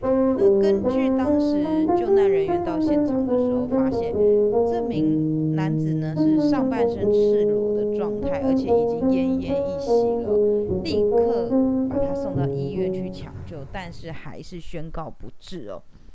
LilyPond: \new Staff \with { instrumentName = "tuba" } { \time 4/4 \tempo 4 = 146 c'4 g4 c'4 d'4 | dis'8 f'8 g'4 f'8 dis'8 d'8 c'8 | b4 c'8 ais8 gis4 ais4 | dis2. dis'8 d'8 |
c'8 ais8 gis2. | cis'8 c'8 ais4 c'4 cis'4 | ais4 gis4 fis8 gis8 ais4 | c'4 cis'4 cis4 fis4 | }